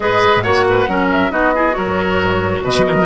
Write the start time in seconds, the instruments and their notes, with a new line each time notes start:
0.00 bassoon G#3, clarinet G#4, oboe B4, flute D#5
0.42 bassoon A#3, clarinet F#4, oboe C#5, flute F#5
0.69 oboe B4
0.87 bassoon F#3, clarinet C#4, oboe A#4
1.11 flute E5
1.30 bassoon B3, clarinet D#4, oboe F#4, flute D#5
1.54 clarinet E4, oboe G#4
1.71 bassoon F#3, clarinet F#4, oboe A#4, flute C#5
2.61 bassoon B2, oboe B4, flute D#5
2.86 oboe A#4